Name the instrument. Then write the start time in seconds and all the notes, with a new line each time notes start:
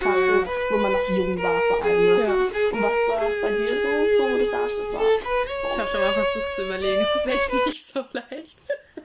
violin
0.01 F#4
0.45 B4
1.37 A#4
1.83 G#4
2.27 F#4
2.53 G#4
2.72 A#4
3.18 G#4
4.98 A4
5.24 B4
5.46 C#5
6.81 D5
7.29 C#5
7.48 B4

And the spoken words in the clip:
Gerade so, ja. wo man noch jung war vor allem. Ne? Ja. Und was war es bei dir so, so, wo du sagst, das war... Ich habe schon mal versucht zu überlegen. Es ist echt nicht so leicht.